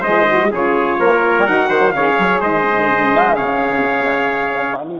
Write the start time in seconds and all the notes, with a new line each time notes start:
0.00 G#3 G#4 C5 D#5
0.26 F#4
0.50 C#3 F4 G#4 C#5
0.99 A#3 A#4
1.46 D#4 F#4 F#5
1.68 D#3 C5
1.91 C#3 C#5 F5
1.98 G#4
2.18 F#3
2.40 G#3 C5 D#5
3.35 C#3 C#5 F5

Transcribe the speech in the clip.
ces livres sont, sont des, des imams de l'islam, sont parmi